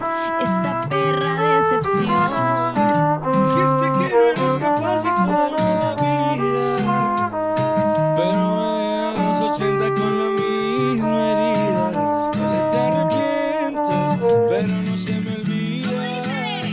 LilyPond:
\new Staff \with { instrumentName = "trombone" } { \time 4/4 \tempo 4 = 131 e'2 g'4 a'4 | g'8 f'8 e'4 d'4 c'4~ | c'4 ais8 c'8 d'8 dis'8 f'8 d'8 | dis'4 d'4 g'4 f'4 |
dis'1 | d'4 g'2. | dis'2 d'4 dis'4~ | dis'2 d'4 ais4 | }